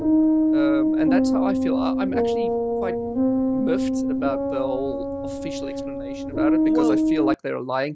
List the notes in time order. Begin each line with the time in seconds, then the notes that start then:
0.00 D#4
1.05 C4
2.13 A#3
3.14 C4
4.22 C#4
6.34 D#4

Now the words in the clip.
Um, and that's how I feel. I, am actually quite miffed about the whole official explanation about it because well, I feel like they're lying